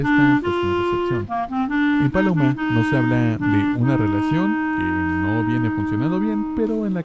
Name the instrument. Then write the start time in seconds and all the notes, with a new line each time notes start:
clarinet
0.02 D4
0.41 F4
1.27 A#3
1.48 C4
1.68 D4
2.10 D#4
2.33 D4
2.54 D#4
3.37 D4
3.78 D#4